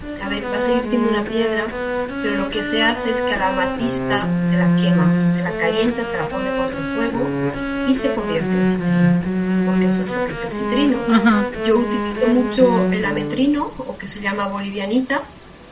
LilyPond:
\new Staff \with { instrumentName = "cello" } { \time 4/4 \tempo 4 = 143 d'8 cis'8 b4 gis4 a4 | b4 cis'4 d'4 b4 | c'4 c4 f2~ | f4 a4 ais4 c'4 |
cis'4 cis4 cis'4 a8 gis8 | fis4 f4 fis2 | b8 ais8 gis4 ais4 b8 a8 | gis4 a8 gis8 fis4 d4 | }